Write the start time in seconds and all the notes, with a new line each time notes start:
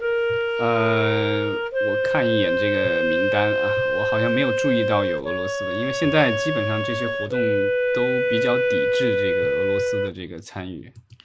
0.00 A#4
1.72 C5
5.24 C#5
7.30 B4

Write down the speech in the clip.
呃，我看一眼这个名单啊，我好像没有注意到有俄罗斯的，因为现在基本上这些活动都比较抵制这个俄罗斯的这个参与。